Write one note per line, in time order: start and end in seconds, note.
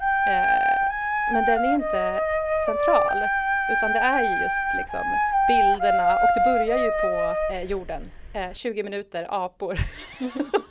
0.00 0.89 G5
0.89 1.33 G#5
1.33 1.55 G5
1.55 1.78 F5
1.78 2.65 D#5
2.65 3.08 D5
3.08 4.86 G5
4.89 5.32 G#5
5.32 5.76 G5
5.78 6.66 F5
6.66 7.55 D#5